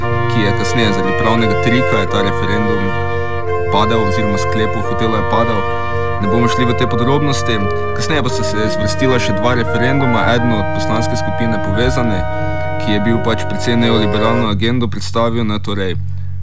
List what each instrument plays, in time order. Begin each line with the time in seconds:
0.00 tuba A#2, trombone F4, violin A#4, trumpet D5
0.66 tuba A#3
1.03 trumpet D#5
1.37 tuba A3, violin C5, trumpet F5
2.07 tuba A#3, violin A#4, trumpet D5
3.42 tuba A3, trumpet C5, violin C5
4.82 tuba A#3, violin A#4, trumpet D5
6.21 tuba A3, trumpet C5, violin C5
6.87 tuba A#3, violin A#4, trumpet D5
7.58 tuba G#3
8.27 tuba G3, trombone D#4, trumpet D#5
8.61 tuba F3
8.98 tuba G3
9.30 tuba D#3
9.64 tuba A#3, trumpet F5
10.00 trombone D4
10.33 tuba D#3, trombone D#4, trumpet G5
11.72 trumpet F#5
13.10 tuba F#3
13.78 tuba G#3, violin C5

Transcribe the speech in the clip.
ki je kasneje zaradi pravnega trika ta referendum padel, oziroma sklepov hotela je padel. Ne bomo šli v te podrobnosti. Kasneje pa so se zvrstila še dva referenduma, eno od poslanske skupine povezane, ki je bil pač predvsej neoliberalno agendo predstavil, ne, torej